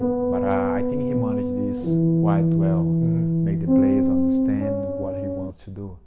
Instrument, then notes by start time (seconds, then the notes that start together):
tuba
0.00 B3
1.83 E3
3.66 C4
4.58 C#4